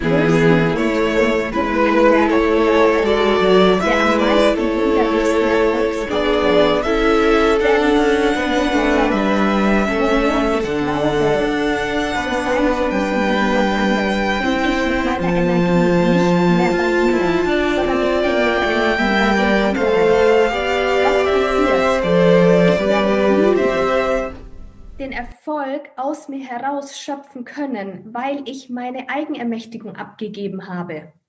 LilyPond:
<<
  \new Staff \with { instrumentName = "violin" } { \time 4/4 \tempo 4 = 79 gis'4 cis''4 b'4 cis''4 | d''4 e''8 d''8 cis''2 | d''4 e''4 fis''2 | e''2 fis''2~ |
fis''4 g''2. | a''1 | g''2 f''2 | e''4 d''2 e''4 | }
  \new Staff \with { instrumentName = "violin" } { \time 4/4 e'2 b'4 a'4~ | a'4 b'4 a'2 | gis'4 a'2 b'4~ | b'4 a'2. |
b'2. c''4~ | c''2. d''4~ | d''4 e''8 d''8 c''4 d''4~ | d''8 c''4. b'4 c''4 | }
  \new Staff \with { instrumentName = "viola" } { \time 4/4 b4 a4 e'2 | fis'4 e'2. | d'4 e'4 d'2~ | d'4 cis'4 d'2~ |
d'2. e'4 | f'1~ | f'4 ais'4 a'4 g'4~ | g'4 a'4 g'2 | }
  \new Staff \with { instrumentName = "cello" } { \time 4/4 e4 a4 gis4 a4 | gis8 fis8 gis4 a2 | b4 cis'4 d'8 cis'8 b8 a8 | g4 a4 d4 d'4 |
b4 g2 c'4 | f2 f'8 e'8 d'8 c'8 | ais8 a8 g4 a4 b4 | c'4 f4 g4 c'4 | }
>>